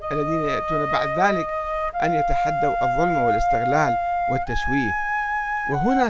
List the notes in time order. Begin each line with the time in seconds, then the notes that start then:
0.00 D#5
1.92 F5
4.46 G#5
5.72 F#5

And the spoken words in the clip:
الذين يأتون بعد ذلك أن يتحدوا الظلم والاستغلال والتشويه. وهنا